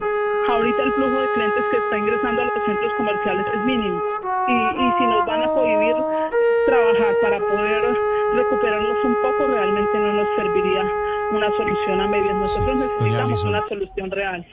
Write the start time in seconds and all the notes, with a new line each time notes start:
0.00 G#4
4.22 F#4
4.75 F4
5.27 D#4
6.31 A#4
7.37 G#4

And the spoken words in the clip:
ahorita el flujo de clientes que está ingresando a los centros comerciales es mínimo. Y, y si nos van a cohibir trabajar para poder recuperarnos un poco, realmente no nos serviría una solución a medias. Nosotros necesitamos Alison. una solución real.